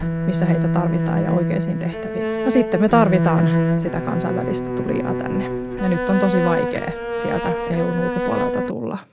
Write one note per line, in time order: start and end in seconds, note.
0.00 1.92 E3
1.92 2.89 A3
2.91 3.86 E3
3.86 5.78 B2
5.78 6.75 B3
6.77 7.73 A#3
7.74 8.71 B3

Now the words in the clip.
missä heitä tarvitaan ja oikeisiin tehtäviin. No sitten me tarvitaan sitä kansainvälistä tulijaa tänne. Ja nyt on tosi vaikea sieltä EUn ulkopuolelta tulla.